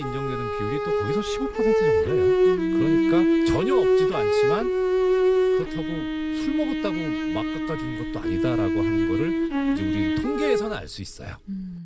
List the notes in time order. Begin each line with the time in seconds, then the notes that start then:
0.00 G#4
1.54 A4
2.07 F#4
2.57 E4
3.58 F#4
4.12 G#4
4.60 F#4
5.65 D#4
8.23 E4
9.51 C#4
9.76 D#4
10.23 G#4